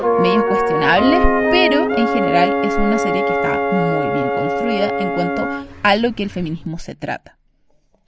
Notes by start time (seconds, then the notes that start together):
0.00 A#3 F4 A#4 C#5
0.46 F#4
0.95 C4 F4 G#4 D#5
1.44 D#4
1.88 C#4 F5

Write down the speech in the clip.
medios cuestionables, pero en general es una serie que está muy bien construida en cuanto a lo que el feminismo se trata.